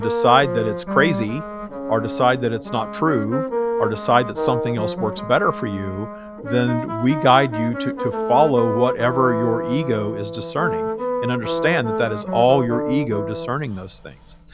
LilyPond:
\new Staff \with { instrumentName = "bassoon" } { \time 4/4 \tempo 4 = 142 ais4 f4 g4 gis4 | cis2~ cis16 gis4 cis'8 c'16~ | c'16 ais4 gis4 dis4 f8 fis16~ | fis16 gis2. cis'8 dis'16~ |
dis'16 e'8 dis'8 e'8 dis'8 cis'8 b8 a8.~ | a16 b4 e2~ e8.~ | e4 a4 b4 e4 | a8 gis8 fis8 e8 d4 e4 | }